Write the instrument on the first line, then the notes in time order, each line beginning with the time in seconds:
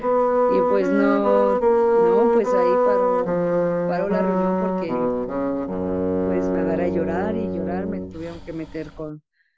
bassoon
0.00 B3
0.79 C#4
1.23 B3
1.60 A#3
2.43 B3
3.25 F3
4.09 F#3
4.86 B2
5.27 C#3
5.66 F#2